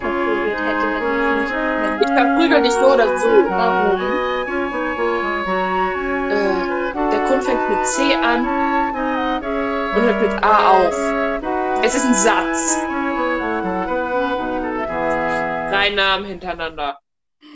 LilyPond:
<<
  \new Staff \with { instrumentName = "flute" } { \time 4/4 \tempo 4 = 121 cis''4 c''4 cis''4 dis''4 | f''4 fis''4 gis''4 fis''4 | gis''2. ais''4 | gis''2 fis''4 a''4 |
gis''4 a''4 gis''8 fis''8 e''4~ | e''4 dis''4 e''4 fis''4 | gis''2. fis''4~ | fis''4.~ fis''16 e''2~ e''16 | }
  \new Staff \with { instrumentName = "oboe" } { \time 4/4 gis'1~ | gis'4 ais'4 b'4 ais'4 | dis''4 cis''2.~ | cis''4. b'8 a'4 b'4~ |
b'4 cis''4 dis''4 cis''4~ | cis''4 c''4 cis''4 b'4~ | b'2 cis''4. a'8 | b'4. a'8 gis'2 | }
  \new Staff \with { instrumentName = "clarinet" } { \time 4/4 f'4 dis'4 cis'4 dis'4 | cis'4. fis'4 f'8 fis'4~ | fis'4 f'8 dis'8 f'4 fis'4~ | fis'4 f'4 fis'2 |
e'2 dis'4 gis'4 | ais'4 gis'2 fis'4 | e'1~ | e'8 cis'8 dis'4 b2 | }
  \new Staff \with { instrumentName = "bassoon" } { \time 4/4 cis4 gis4 ais4 c'4 | cis'4 ais4 b8 cis'8 fis4 | b4 cis'8 b8 ais8 gis8 fis4 | cis'2 d'4 dis'4 |
e'4 cis'4 c'4 cis'4 | g4 gis4 cis'4 dis'4 | e'4. dis'8 cis'8 b8 a8 fis8 | b4 b,4 e2 | }
>>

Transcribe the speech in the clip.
verprügelt hätte, wenn du es nicht, wenn, Ich verprügel dich so oder so. warum? Äh, der Grund fängt mit C an und hört mit A auf. Es ist ein Satz. Drei Namen hintereinander.